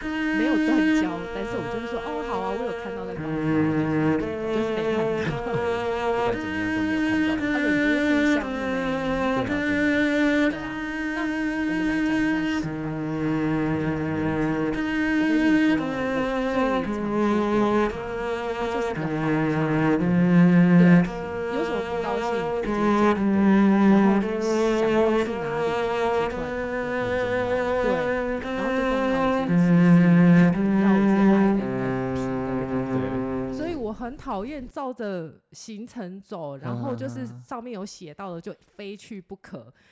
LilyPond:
\new Staff \with { instrumentName = "cello" } { \time 4/4 \tempo 4 = 57 dis'4 ais2 dis4 | a4 ais4 dis'4 d'4 | c'4 d'4 dis'2 | dis2 dis'4 c'4 |
gis4 ais4 dis4 f4 | ais4. gis8 g4 a4 | ais4 b2 c'4 | f4 g4 c2 | }